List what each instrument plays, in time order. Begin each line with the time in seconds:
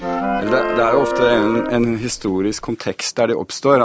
0.00 bassoon F3, clarinet C4, oboe A4, flute F5
0.19 bassoon G3, oboe B4
0.40 bassoon A3, clarinet F4, oboe C5, flute D#5
0.85 bassoon A#3, oboe A#4, flute D5
1.08 bassoon C4
1.29 bassoon D#4, clarinet G4, flute C5
1.49 bassoon C4, clarinet D#4, flute D5
1.61 flute D#5